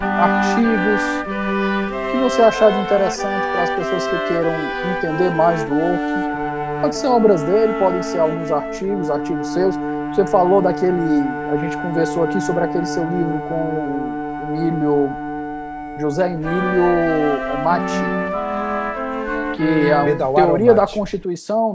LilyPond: <<
  \new Staff \with { instrumentName = "flute" } { \time 4/4 \tempo 4 = 95 g'4 d''2 e''4 | fis''4 g''4 e''4 g''4~ | g''4 fis''2 e''4~ | e''2 fis''2~ |
fis''1~ | fis''1~ | fis''2 d''4 e''4 | d''2 c''4 b'4 | }
  \new Staff \with { instrumentName = "oboe" } { \time 4/4 d'4 g'4 b'4 c''4~ | c''4 d''4 c''4 b'4 | a'1~ | a'1~ |
a'1~ | a'1~ | a'2 g'2 | a'4 e'4. fis'8 gis'4 | }
  \new Staff \with { instrumentName = "clarinet" } { \time 4/4 b4 d'4 g'2 | a'4 g'2. | e'4 d'2 cis'4~ | cis'2 d'2~ |
d'1~ | d'1~ | d'2. c'4~ | c'4 b4 c'8 d'8 e'4 | }
  \new Staff \with { instrumentName = "cello" } { \time 4/4 g4 b4 g4 c'4 | b8 a8 b4 c'8 d'8 e'8 b8 | c'8 a8 d'4 d4 a4~ | a2 d2~ |
d1~ | d1~ | d2 b4 c'4 | fis4 gis4 a4 e4 | }
>>